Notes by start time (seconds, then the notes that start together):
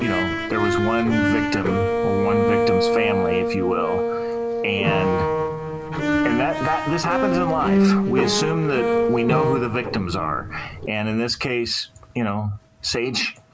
0.00 E4
0.51 F4
1.10 D4
1.67 A#3
4.86 D#3
5.99 D4
6.49 D#4
7.06 C4
7.62 G3
8.21 G#3
8.74 A#3
9.29 D#3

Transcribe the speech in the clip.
you know, there was one victim or one victim's family, if you will, and and that that this happens in life. We assume that we know who the victims are, and in this case, you know, Sage